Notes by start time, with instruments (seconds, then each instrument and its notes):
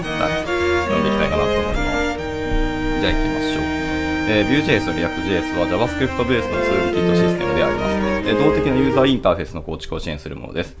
0.00 cello D#3, viola A#3, violin D#5 F#5
0.24 viola D#4
0.43 cello A#3, viola F4, violin C#5 F5
0.86 cello G3, viola A#3, violin D#5
1.31 cello G#3, viola G#4, violin C5
1.73 cello A#3, viola D4, violin A#4 F5
2.17 cello D#3, viola D#4, violin G5
5.20 cello D#4
5.84 cello D4
6.05 cello C4, violin C5
6.28 cello A#3
6.49 cello A3, viola F4, violin F5
6.91 cello F3, violin A4 D#5
7.36 cello A#3, violin A#4 C#5
7.61 cello G#3
7.78 cello G3, viola D#4, violin D#5
8.01 violin C#5
8.22 cello G#3, violin G#4 C5
8.67 cello D#3, violin A#4
8.90 violin G4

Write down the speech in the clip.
一旦読んでいきたいかなと思います。じゃあ行きましょう。えー、Vue.js と React.js は JavaScript ベースのツールキットシステムでありますと、えー、動的なユーザーインターフェースの構築を支援するものです。